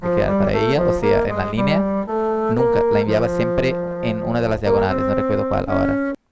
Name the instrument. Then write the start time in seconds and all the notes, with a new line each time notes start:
bassoon
0.02 F3
0.26 G3
0.52 A3
0.76 F3
1.01 A#3
1.28 G#3
1.56 G3
2.06 A3
2.55 A#3
3.06 F3
4.64 A#3
4.87 C4
5.66 C#4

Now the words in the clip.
que crear para ella, o sea, en la línea, nunca, la enviaba siempre en una de las diagonales, no recuerdo cuál ahora,